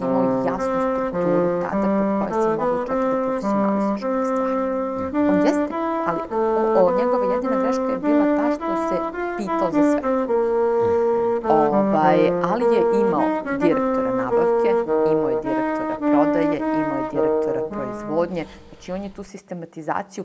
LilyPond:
\new Staff \with { instrumentName = "bassoon" } { \time 4/4 \tempo 4 = 105 c4 c'4 f4 g4 | a8 b8 c'4 g4 c'4~ | c'4 d'4 e'4 a4 | b4 c'4 d'4 e'4 |
f'8 e'8 d'8 c'8 ais2 | a8 g8 f4 ais4 dis'8 cis'16 d'16 | c'4 ais4 dis4 dis'4 | d'4 dis'4 dis4 gis4 | }